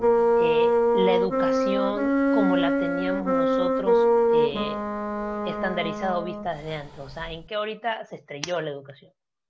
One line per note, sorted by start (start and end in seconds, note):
0.00 1.29 A#3
1.29 1.93 C4
1.94 3.23 C#4
3.24 3.84 C4
3.84 4.49 A#3
4.54 6.47 G#3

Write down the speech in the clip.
eh, la educación como la teníamos nosotros estandarizado vista desde antes? O sea, ¿en qué ahorita se estrelló la educación?